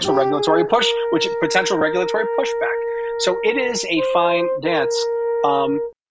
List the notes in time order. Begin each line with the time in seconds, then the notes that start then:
0.03 G4
0.34 G#4
0.68 A#4
3.95 C5
4.63 A#4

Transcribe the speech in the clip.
seeing. regulatory push which potential regulatory pushback so it is a fine dance um,